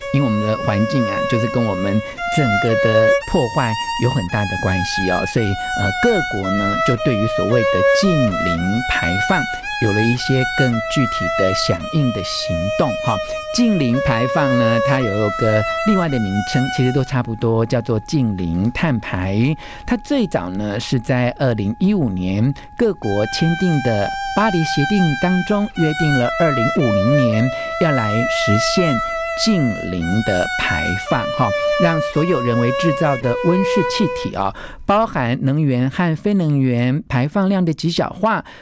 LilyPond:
\new Staff \with { instrumentName = "violin" } { \time 4/4 \tempo 4 = 56 cis''2 f''8 cis''8 ais''4 | gis''4 fis''4 e''8 dis''8 cis''8 dis''16 e''16 | fis''4 gis''8 fis''8 e''4 dis''4~ | dis''4 cis''4 e''4 fis''4 |
gis''1~ | gis''4. g''2~ g''8 | fis''8 e''8 d''8 e''2~ e''8 | fis''4 d''4 cis''4 b'4 | }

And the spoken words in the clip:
因为我们的环境啊，就是跟我们整个的破坏有很大的关系哦，所以呃，各国呢就对于所谓的近零排放有了一些更具体的响应的行动哈。近零排放呢，它有一个另外的名称，其实都差不多，叫做近零碳排。它最早呢是在二零一五年各国签订的巴黎协定当中约定了，二零五零年要来实现。净零的排放，哈，让所有人为制造的温室气体啊，包含能源和非能源排放量的极小化，